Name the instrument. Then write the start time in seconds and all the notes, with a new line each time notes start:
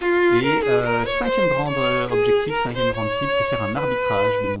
violin
0.01 F4
0.42 A#4
0.62 G#4
0.85 A#4
1.05 C#5
1.23 C5
1.66 C#5
2.09 G#4
2.48 A#4
2.74 C5
2.94 C#5
3.75 B4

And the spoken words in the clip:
Et euh, cinquième grand euh, objectif, cinquième grande cible, c'est faire un arbitrage de mon